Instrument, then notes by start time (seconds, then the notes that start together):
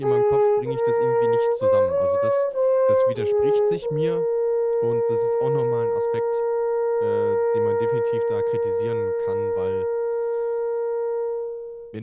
horn
0.01 G#4
0.65 A#4
1.60 C5
1.88 C#5
2.54 C5
3.15 G#4
3.82 A#4